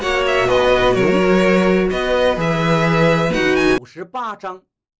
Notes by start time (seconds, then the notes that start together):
0.00 A#3 F#4 C#5 F#5
0.26 E5
0.46 B3 B4 D#5
0.93 F#3 A#4 C#5
1.90 B3 B4 D#5
2.36 E3 G#4 E5
3.33 D#4 F#4 F#5
3.56 G#5